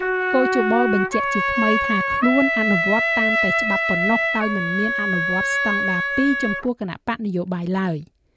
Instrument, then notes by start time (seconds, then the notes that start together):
trumpet
0.00 F#4
1.11 C#5
2.22 E5
4.40 C#5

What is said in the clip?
កោជបបញ្ជាក់ជាថ្មីថាខ្លួនអនុវត្តតាមតែច្បាប់ប៉ុណ្ណោះដោយមិនមានអនុវត្តស្តង់ដារ2ចំពោះគណៈបកនយោបាយឡើយ